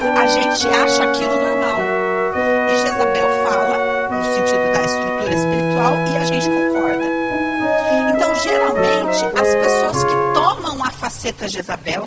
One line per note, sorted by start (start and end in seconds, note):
0.00 0.59 B3
0.00 0.59 D4
0.00 0.58 B4
0.00 0.58 G5
0.59 1.75 A#3
0.59 1.75 C#4
0.59 1.76 C#5
0.59 1.18 F#5
1.20 2.32 E5
1.75 2.33 F#3
1.75 5.26 F#4
1.75 2.34 A#4
2.32 2.93 B3
2.32 2.92 B4
2.32 2.90 D#5
2.90 4.09 A#3
2.90 3.48 C#5
2.90 4.09 C#5
3.51 4.09 F#5
4.09 5.25 B3
4.09 7.58 B4
4.09 5.25 D#5
5.25 6.42 E3
5.25 7.59 E4
5.25 6.71 G#5
6.42 7.29 E4
6.73 6.99 F#5
6.99 8.14 G#5
7.30 7.60 D#4
7.59 7.89 C#4
7.59 8.17 D#4
7.59 8.45 D#5
7.89 8.17 C4
8.14 8.75 C#4
8.14 8.72 E5
8.20 8.46 E4
8.45 8.75 G#4
8.45 9.03 C#5
8.74 9.32 F#3
8.74 9.02 A4
8.74 9.03 D#5
9.02 9.31 D#4
9.02 9.19 C5
9.02 9.18 E5
9.18 9.34 A#4
9.18 9.32 F#5
9.32 9.90 G#3
9.32 9.63 G#4
9.32 9.91 C5
9.32 9.92 D#5
9.63 9.92 F#4
9.91 10.50 C#3
9.91 10.51 F4
9.91 10.50 G#4
9.91 10.51 C#5